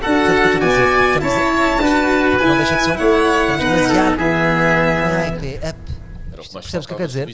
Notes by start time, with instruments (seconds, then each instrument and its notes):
0.00 tuba D4, cello F#4, oboe A4, violin F#5
0.60 tuba B3, oboe D5, violin G#5
1.19 tuba C#4, cello E4, oboe C#5, violin A5
1.77 tuba D4, cello F#4, oboe B4
2.37 tuba E4, cello E4, violin G#5
2.97 tuba A3, oboe C#5, violin F#5
3.59 tuba B3, cello D#4, oboe B4
3.88 oboe A4
4.16 tuba E3, cello B3, oboe G#4, violin E5